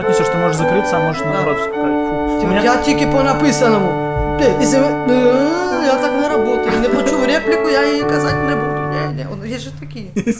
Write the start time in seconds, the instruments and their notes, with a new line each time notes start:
0.00 tuba A3, trombone A4, horn C5, trumpet F#5
0.55 tuba B3, trombone D4, horn B4, trumpet G5
1.13 tuba C#4, trombone E4, horn A4, trumpet E5
1.71 trombone D4, tuba D4, trumpet F#5
2.87 tuba D3
4.56 tuba D4
5.12 tuba C#4
5.70 tuba B3, horn B4, trumpet G5
6.27 tuba A3, horn F#4, trumpet F#5
6.84 tuba G3, horn B4, trumpet E5
7.42 tuba A3, trombone C#4, horn A4
7.98 tuba D3, trombone F#4, trumpet D5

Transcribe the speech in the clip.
отнесешь? Ты можешь закрыться, а можешь Да. наоборот сказать, фух. У Типа, меня- Я тільки по написаному. Ти, якщо ви- Е, Я так не работаю. Не почув репліку, я її казати не буду. Ні, ні. Он- Є же такі.